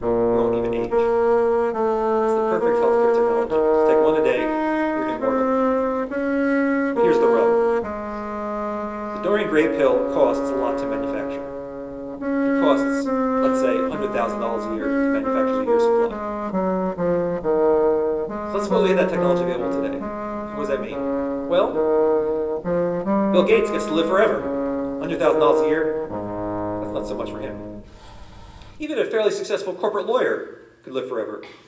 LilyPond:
\new Staff \with { instrumentName = "bassoon" } { \time 4/4 \tempo 4 = 69 ais,4 ais4 a4 ais4 | dis4 dis'4 c'4 cis'4 | ais4 gis2 cis4~ | cis2 cis'4 c'4 |
gis4 cis'8 c'8 ais8 gis8 fis8 f8 | dis4 gis8 fis8 f8 cis8 gis4 | cis4 dis4 f8 g8 gis4 | cis4 dis4 gis,2 | }